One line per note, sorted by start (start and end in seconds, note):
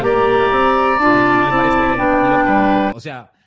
0.00 0.50 A#3
0.00 0.97 G4
0.00 2.45 D5
0.00 0.99 A#5
0.50 0.98 C4
0.98 1.47 D4
0.98 1.49 F4
0.98 1.95 A5
1.49 1.97 C4
1.49 1.96 E4
1.96 2.46 B3
1.96 2.92 D4
1.96 2.92 G5
2.45 2.92 G3
2.45 2.92 B4